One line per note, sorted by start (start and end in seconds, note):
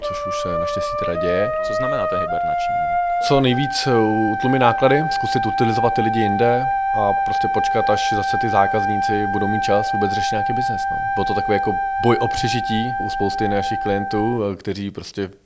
0.00 1.13 D5
1.13 2.27 D#5
2.27 3.42 F5
3.44 14.40 G5